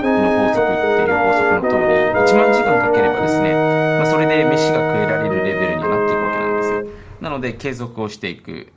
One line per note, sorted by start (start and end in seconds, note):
0.00 0.54 C4
0.00 1.08 D#4
0.00 0.53 G#4
0.00 0.55 G#5
0.54 0.80 A#3
0.54 1.34 A#4
0.54 1.06 F#5
0.80 1.07 G#3
1.06 1.59 A#3
1.06 1.61 D4
1.06 1.59 F5
1.34 1.60 G#4
1.59 1.86 B3
1.59 2.67 D#4
1.59 2.10 F#4
1.59 2.14 D#5
1.86 2.12 A#3
2.10 2.65 G#3
2.10 2.62 B4
2.10 2.92 F5
2.62 3.19 A#3
2.62 3.16 D4
2.62 5.78 A#4
2.92 5.28 F#5
3.16 5.27 D#3
3.16 6.84 D#4
5.27 5.80 F#3
5.27 5.81 D#5
5.80 6.87 G#3
5.80 6.86 G#4
5.80 6.87 C5